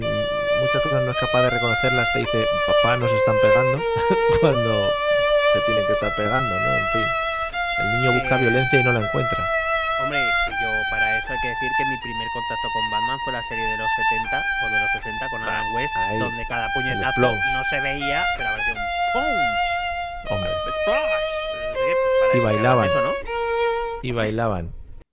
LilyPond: \new Staff \with { instrumentName = "violin" } { \time 4/4 \tempo 4 = 80 d''4. dis''8 f''4 d''4 | c''4 ais'4 d''2 | e''2 f''4 g''4 | e''4. f''8 g''4 a''4 |
ais''2 a''4 g''4 | a''2 g''2 | f''8 g''16 gis''16 f''2 dis''4~ | dis''4 c''4 cis''4 ais'4 | }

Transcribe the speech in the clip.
muchas cosas no es capaz de reconocerlas te dice, papá, nos están pegando, cuando se tienen que estar pegando, ¿no? En fin. El niño busca Eh, violencia y no la encuentra. Hombre, que yo para eso hay que decir que mi primer contacto con Batman fue la serie de los 70 o de los 60 con Adam West, ahí, donde cada puñetazo no se veía, pero aparecía un punch, Hombre. splash, no sé qué, pues para Y eso bailaban. eso, ¿no? Y bailaban.